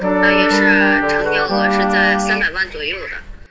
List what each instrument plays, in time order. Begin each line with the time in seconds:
0.00 bassoon F#3, clarinet D4, oboe A4, flute D5
0.49 bassoon G3, flute A#4
0.78 oboe G4
1.00 bassoon D3, flute A4
1.21 oboe F#4, flute B4
1.47 bassoon G3, clarinet A#3, oboe D4, flute G4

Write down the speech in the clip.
大约是成交额是在三百万左右的，